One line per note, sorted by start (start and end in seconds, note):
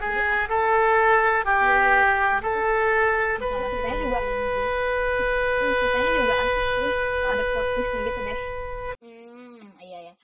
0.00 0.48 G#4
0.49 1.45 A4
1.45 2.41 G4
2.42 3.39 A4
3.40 8.95 B4